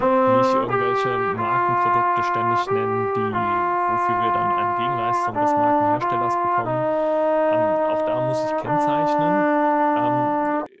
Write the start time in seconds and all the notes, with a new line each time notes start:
0.00 C4
0.69 G4
1.37 F4
2.67 G4
3.33 F4
5.34 D4
6.00 F4
6.65 D#4
8.66 D4